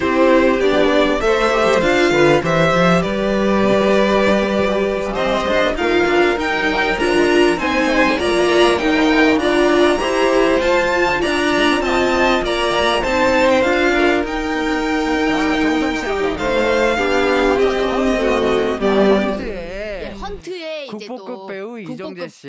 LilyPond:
<<
  \new Staff \with { instrumentName = "violin" } { \time 4/4 \tempo 4 = 99 c''4 d''4 e''4 f''4 | e''4 d''2.~ | d''8 dis''4 f''4 g''4 ais''8~ | ais''8 gis''4 ais''4 g''4 ais''8~ |
ais''4. a''4 ais''4 a''8~ | a''8 ais''4 a''8. g''16 f''4 g''8~ | g''2. f''4~ | f''4 dis''2 d''4 | }
  \new Staff \with { instrumentName = "violin" } { \time 4/4 g'2 c''4. b'8 | c''4 b'2.~ | b'8 c''4 ais'2~ ais'8~ | ais'8 c''4 d''4 ais'4 d''8~ |
d''8 c''2 d''4 dis''8~ | dis''8 d''4 c''4. ais'4~ | ais'2~ ais'8 g'8 c''4 | g'2 fis'4 g'4 | }
  \new Staff \with { instrumentName = "viola" } { \time 4/4 e'4 d'4 a'8 g'8 f'4 | g'1~ | g'4. f'4 dis'4 f'8~ | f'8 dis'4 f'4 dis'4 f'8~ |
f'8 g'4 f'2~ f'8~ | f'4. dis'4 f'4 dis'8~ | dis'1 | d'4 c'4 a4 b4 | }
  \new Staff \with { instrumentName = "cello" } { \time 4/4 c'4 b4 a4 d'8 d8 | e8 f8 g2.~ | g8 c'8 d'8 dis'8 d'8 dis'4 d'8~ | d'8 c'4 ais4 dis'4 d'8~ |
d'8 e'4 f'4 d'4 c'8~ | c'8 ais4 c'4 d'4 dis'8~ | dis'2. a4 | b4 c'2 g4 | }
>>